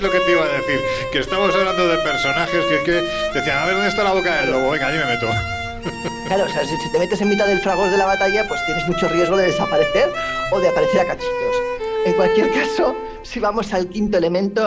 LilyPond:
\new Staff \with { instrumentName = "violin" } { \time 4/4 \tempo 4 = 145 cis''4 c''2 cis''4 | dis''4 f''4 cis''4 dis''4 | f''2 g''4 f''4~ | f''2 ais''2~ |
ais''4. g''4 a''4 g''8~ | g''8 f''4 e''4 d''4.~ | d''8 e''4 c''4. b'4~ | b'8 a'2.~ a'8 | }